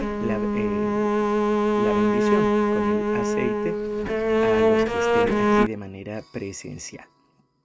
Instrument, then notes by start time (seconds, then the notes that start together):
cello
0.00 G#3
4.08 A3
4.86 A#3
5.29 G#3